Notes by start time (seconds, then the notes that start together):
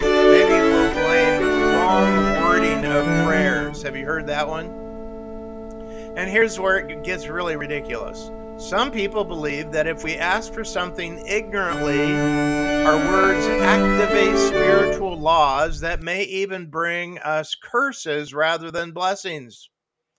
0.00 D4 F#4 A4 D5
0.44 C#4 E4 E5
0.70 F#5
0.92 B3 D4 B4 G5
1.39 A3 F#4 F#5
1.88 G3 B4 E5
2.34 A3 C#4 A4
2.81 D3 D4 F#5
3.04 E3
3.27 F#3
3.53 D3
3.75 A3 C#4 E5
11.69 D3 D4 F#5
12.66 D4
12.89 C#4
13.13 B3 B4
13.35 A3
13.57 G3 E5
14.04 A3 C#4 A4
14.31 G4
14.51 D3 A3 F#4 D5